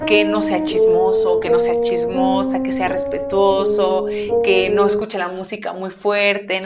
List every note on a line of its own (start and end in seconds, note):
0.00 0.71 D#4
0.71 1.43 A3
1.45 2.13 A#3
2.13 2.84 C4
2.86 3.56 C#4
3.56 4.28 G#3
4.29 4.64 A#3
4.65 5.01 G#3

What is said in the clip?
Que no sea chismoso, que no sea chismosa, que sea respetuoso, que no escuche la música muy fuerte.